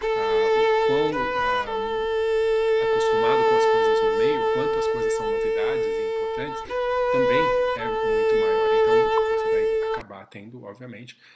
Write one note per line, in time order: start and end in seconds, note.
0.02 1.11 A4
1.11 1.66 B4
1.66 6.66 A4
6.69 7.78 B4
7.78 10.00 A4